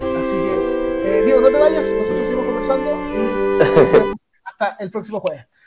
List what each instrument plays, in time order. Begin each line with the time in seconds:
0.00 tuba C4, viola E4 G4, violin C5
0.51 tuba B3
1.05 tuba A3, viola A4
1.55 tuba G3
2.08 tuba F#3, viola D4
3.10 tuba G3, viola G4, violin B4